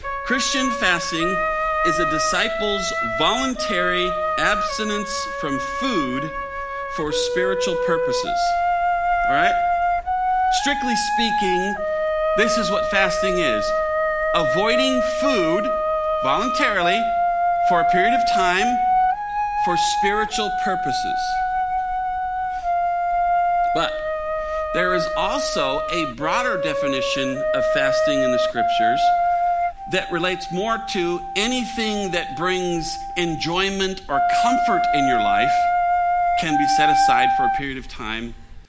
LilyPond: \new Staff \with { instrumentName = "flute" } { \time 4/4 \tempo 4 = 51 cis''4 dis''4 e''4 dis''4 | cis''2 b'4 f''4~ | f''8 fis''8 gis''4 dis''2~ | dis''2~ dis''16 f''4. fis''16~ |
fis''16 gis''4 fis''2 f''8.~ | f''16 dis''2 cis''4 dis''8.~ | dis''16 f''4 g''2~ g''8.~ | g''4 f''2 g''4 | }